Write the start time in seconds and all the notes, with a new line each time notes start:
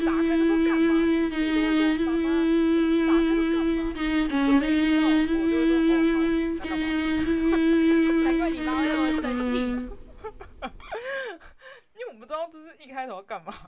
0.00 E4
1.31 D#4
1.97 E4
3.95 D#4
4.30 C#4
4.61 D#4
5.26 E4
6.64 D#4
7.25 E4
8.57 D#4
9.22 B3